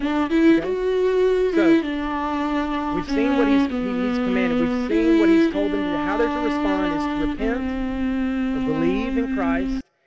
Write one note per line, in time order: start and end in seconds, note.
0.00 0.29 D4
0.29 0.60 E4
0.63 1.53 F#4
1.53 1.82 E4
1.82 3.04 D4
3.07 3.68 C#4
3.70 4.90 B3
4.90 5.51 E4
5.52 7.36 D4
7.37 9.81 C4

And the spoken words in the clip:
Okay? So, we've seen what he's, he, he's commanded. We've seen what he's told them to do. How they're to respond is to repent or believe in Christ